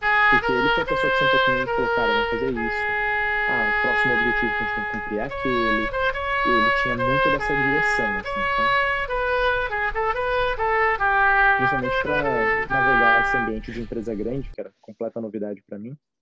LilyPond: \new Staff \with { instrumentName = "oboe" } { \time 4/4 \tempo 4 = 142 gis'4 ais'4 c''2 | ais'2 gis'2~ | gis'1~ | gis'8 cis''4. c''8 cis''4.~ |
cis''8 c''4 gis'2 cis''8~ | cis''4. b'4. gis'8 a'8 | b'4 a'4 g'2 | c''8 b'8 a'4 g'2 | }